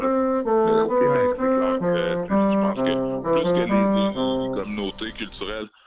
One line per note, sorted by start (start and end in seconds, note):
0.00 0.44 C4
0.44 0.87 A3
0.87 1.33 B3
1.37 1.80 C4
1.80 2.26 F3
2.29 2.74 G3
2.74 3.20 C3
3.23 3.42 E3
3.42 3.65 F3
3.68 4.13 G3
4.13 4.59 C3